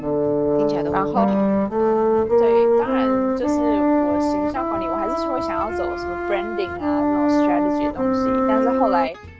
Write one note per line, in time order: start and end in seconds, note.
0.00 1.13 D3
1.14 1.69 G3
1.69 2.25 A3
2.28 2.84 A#3
2.84 3.41 C4
3.41 4.53 D4
4.53 5.67 E4
5.67 6.80 F4
6.80 7.93 D4
7.96 9.08 C4